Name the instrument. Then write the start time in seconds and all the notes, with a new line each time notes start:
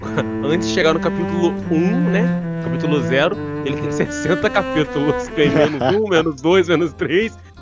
cello
0.02 A2
0.80 G3
1.64 F3
2.42 E3
3.24 D3
4.05 D4
4.45 C4
4.85 B3
5.29 A3